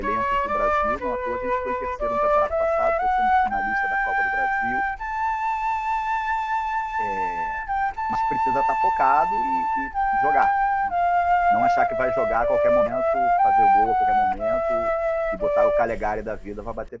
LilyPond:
\new Staff \with { instrumentName = "flute" } { \time 4/4 \tempo 4 = 121 cis''4 d''4 b'2 | d''4 e''4 fis''4 g''4~ | g''2 a''2~ | a''2.~ a''8 g''8 |
a''1 | g''2 f''2 | e''4 d''4 e''8 f''8 g''4 | fis''4 e''2 d''4 | }